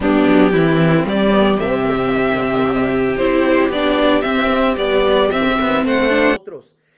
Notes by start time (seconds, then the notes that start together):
0.00 G3 B3 D4 G4
0.27 F#3
0.52 E3 C4 E4
1.04 G3 G4 D5
1.32 B3
1.59 C3 C4 E5
3.17 C4 E4 C5
3.69 B3 D4 D5
4.21 C4 E5
4.77 G3 B3 D5
5.30 C4 E5
5.60 B3
5.84 A3 C5 F#5
6.09 D4